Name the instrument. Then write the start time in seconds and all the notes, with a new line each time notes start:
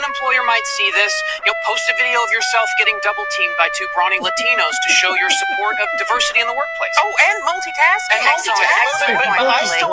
trumpet
0.00 C#5
0.90 D#5
1.42 E5
2.38 F#5
2.83 D5
4.25 E5
4.69 F#5
5.16 G5
5.63 F#5
5.85 E5
6.09 D5
6.34 E5
7.49 F#5
8.46 A5
8.91 G5
9.39 F#5